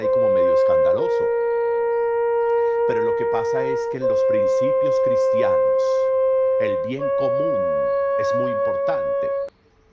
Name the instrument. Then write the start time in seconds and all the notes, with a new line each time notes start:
horn
0.00 C5
0.98 A#4
4.00 C5
6.97 C#5